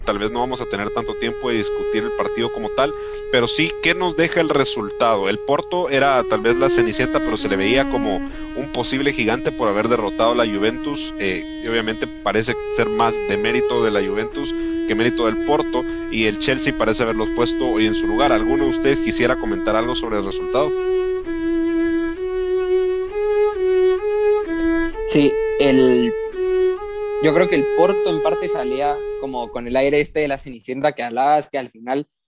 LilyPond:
\new Staff \with { instrumentName = "viola" } { \time 4/4 \tempo 4 = 65 gis'1~ | gis'2~ gis'8 fis'8 f'8 dis'8 | cis'4 dis'2.~ | dis'4. gis'2 e'8~ |
e'4. dis'4 e'4.~ | e'2 fis'4 e'4 | fis'4 gis'8 fis'8 gis'8 e'8 a'4~ | a'8 fis'8 gis'2. | }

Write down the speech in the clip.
Tal vez no vamos a tener tanto tiempo de discutir el partido como tal, pero sí, ¿qué nos deja el resultado? El Porto era tal vez la cenicienta, pero se le veía como un posible gigante por haber derrotado a la Juventus. Eh, y obviamente parece ser más de mérito de la Juventus que mérito del Porto, y el Chelsea parece haberlos puesto hoy en su lugar. ¿Alguno de ustedes quisiera comentar algo sobre el resultado? resultado. Sí, el, yo creo que el Porto en parte salía como con el aire este de la Cenicienta que hablabas, que al final